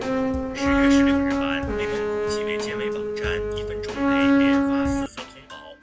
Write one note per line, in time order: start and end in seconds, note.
0.00 0.56 C4
0.56 1.68 C#4
1.68 3.94 G#3
3.94 5.06 C#4